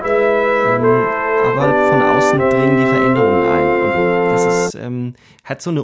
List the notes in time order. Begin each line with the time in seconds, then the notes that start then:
0.00 G#3 E4 B4 E5
0.79 A3 A4 C5
1.58 B3 D4 G4 D5
2.36 C4 E5
3.13 A3 F4 F5
3.93 F3 A4